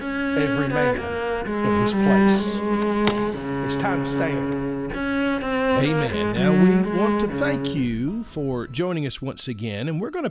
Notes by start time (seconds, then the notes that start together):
0.00 C#4
0.70 B3
0.97 A#3
1.46 G#3
1.92 G3
2.38 G#3
3.33 C#3
4.94 C#4
5.41 C4
5.84 A#3
6.11 G#3
6.36 F#3
6.84 G#3
7.29 C#3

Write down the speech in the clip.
every man in his place. Amen. It's time to stand. Amen. Now, we want to thank you for joining us once again, and we're going to